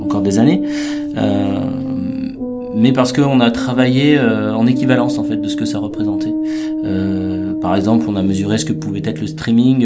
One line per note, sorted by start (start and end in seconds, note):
0.00 1.17 D4
1.17 2.34 C4
2.39 3.55 B3
3.55 4.72 C4
4.72 5.89 D4
5.91 8.25 D#4
8.25 9.42 D#3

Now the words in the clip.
encore des années mais parce qu'on a travaillé euh, en équivalence en fait de ce que ça représentait. Euh, par exemple, on a mesuré ce que pouvait être le streaming